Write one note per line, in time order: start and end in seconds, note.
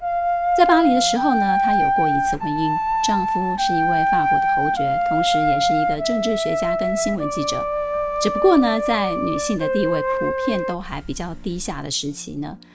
0.00 1.16 F5
1.16 2.36 G5
2.39 3.57 A5
3.57 4.76 G5
4.76 5.96 F5
5.97 7.17 E5
7.18 9.58 D5
9.59 10.79 C5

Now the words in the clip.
在巴黎的时候呢，她有过一次婚姻，丈夫是一位法国的侯爵，同时也是一个政治学家跟新闻记者。只不过呢，在女性的地位普遍都还比较低下的时期呢，